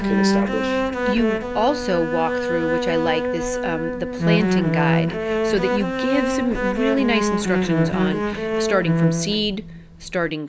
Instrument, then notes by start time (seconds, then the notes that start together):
cello
0.00 G3
0.48 C4
0.93 B3
1.18 A3
1.41 B3
4.19 E3
4.39 F#3
4.62 E3
5.12 A3
5.58 B3
5.80 C4
6.55 B3
6.76 A3
6.97 G#3
7.44 F#3
7.67 E3
7.91 F#3
8.11 G#3
8.35 A3
8.84 E3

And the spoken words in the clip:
can establish. You also walk through which i like this um, the planting guide so that you give some really nice instructions on starting from seed starting